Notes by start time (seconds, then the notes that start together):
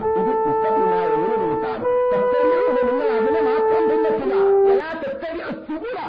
0.01 A4
1.81 B4
3.01 A4
4.22 G4